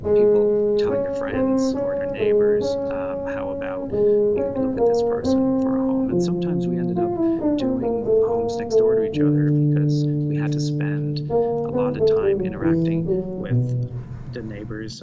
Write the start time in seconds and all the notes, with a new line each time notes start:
0.03 G#3
0.88 C#4
1.33 C4
1.74 C#4
2.18 G#3
2.60 C#4
3.91 G#3
4.36 C#4
4.54 C4
4.77 A#3
5.23 C4
6.11 F3
6.95 F4
7.16 E4
7.41 D4
7.59 C4
7.82 A#3
8.05 A3
8.27 A#3
8.70 A3
9.13 D3
11.29 A#3
11.72 B3
11.99 A3
12.21 G3
12.38 F#3
12.61 E3
13.06 F#3
13.49 B2